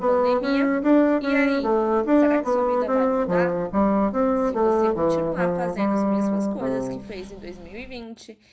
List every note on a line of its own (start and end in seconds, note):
0.00 0.40 B3
0.40 0.82 C#4
0.82 1.21 D4
1.21 1.62 C#4
1.62 2.04 A3
2.05 2.43 D4
2.43 2.85 B3
2.86 3.27 C4
3.27 3.68 F3
3.72 4.12 G3
4.12 4.53 C4
4.53 4.94 A3
4.94 5.35 E3
5.35 5.76 F3
5.76 6.58 G3
6.58 6.99 C3